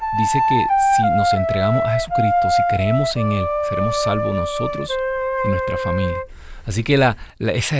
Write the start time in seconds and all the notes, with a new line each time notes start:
0.00 A5
0.69 G5
1.02 F5
1.36 E5
2.09 F5
2.78 E5
3.15 D5
4.88 C5